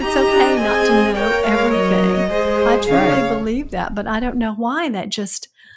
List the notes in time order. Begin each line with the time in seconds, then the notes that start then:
0.00 D#4 G4 D#5 A#5
0.30 D4
0.56 C4 G#4 G#5
1.15 A#3 A#4 C#5 G5
1.42 G#3 F5
1.70 F#3 D#5
2.28 G#3 G#4 C5
2.85 C#3 C#5 F5